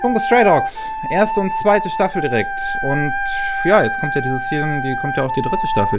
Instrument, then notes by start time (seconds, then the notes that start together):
flute
0.00 G5
0.75 A5
2.12 G5
5.26 A5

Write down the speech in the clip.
Bungo Stray Dogs. Erste und zweite Staffel direkt. Und ja, jetzt kommt ja diese Season, die kommt ja auch die dritte Staffel.